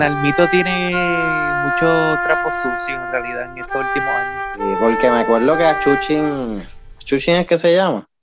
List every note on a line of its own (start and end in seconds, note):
0.00 0.91 G4
0.91 3.68 F4
3.68 4.58 G4
4.58 5.49 A4
5.49 6.42 G4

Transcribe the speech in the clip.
Nalmito tiene mucho trapo sucio en realidad en estos últimos años. Sí, porque me acuerdo que a Chuchin, Chuchin es que se llama.